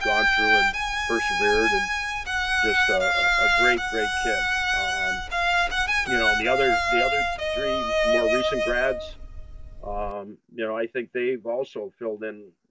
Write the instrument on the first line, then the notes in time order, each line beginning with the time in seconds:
violin
0.00 G5
0.73 G#5
2.26 F#5
3.00 F5
3.77 F#5
5.31 F5
5.70 F#5
5.87 G#5
6.06 F#5
6.44 F5
7.38 D#5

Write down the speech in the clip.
gone through and persevered, and just a, a great, great kid. Um, you know, the other the other three more recent grads, um, you know, I think they've also filled in